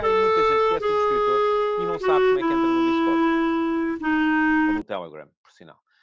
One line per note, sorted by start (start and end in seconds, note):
0.02 0.79 A4
0.79 1.99 G#4
2.00 2.38 F#4
2.38 3.98 E4
4.00 4.80 D#4